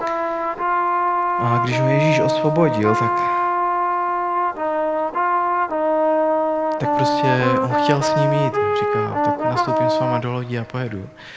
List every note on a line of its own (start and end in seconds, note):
0.00 0.57 E4
0.57 1.70 F4
1.70 2.83 D#4
2.83 4.55 F4
4.55 5.12 D#4
5.14 5.69 F4
5.69 6.82 D#4
6.82 7.39 D4
7.40 7.69 C4
7.70 7.98 D4
8.00 8.52 D#4
8.52 9.09 G#4
9.13 9.39 D4
9.39 9.53 D#4
9.55 9.66 F4
9.66 10.24 D#4